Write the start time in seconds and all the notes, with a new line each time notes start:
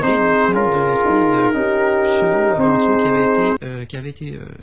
0.00 C4 D#4 G#4 C5
0.52 C#4 F4 A#4
1.04 D#4
1.53 C#4 D#4 G4
2.57 C4 G#4 C5